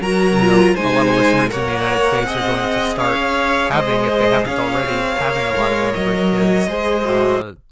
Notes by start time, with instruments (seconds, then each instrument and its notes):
0.00 cello F#3, viola F#4, violin A#4 A#5
0.41 viola F4
0.74 cello G#3, viola D#4, violin C5 G#5
1.48 cello A#3, viola A#4, violin C#5 F#5
2.23 cello C4, viola G#4, violin D#5
2.96 cello C#4, violin C#5 F5
3.70 cello G#3, violin C5 D#5
4.44 cello C#4, violin C#5 F5
4.86 cello C4
5.16 cello A#3, viola A#4
5.56 cello G#3
5.94 cello F#3, violin D#5
6.67 cello G#3, viola G#4, violin C5
7.05 viola F#4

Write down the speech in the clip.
you know a lot of listeners in the United States are going to start having, if they haven't already, having a lot of immigrant kids. Uh,